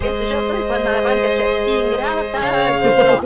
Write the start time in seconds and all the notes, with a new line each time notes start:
0.00 G#3 G#4 C5 D#5
2.41 C#3 C#5 F5
2.80 C5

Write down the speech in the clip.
qué sé yo, todo, y cuando arranca, che, ingrata, empezó,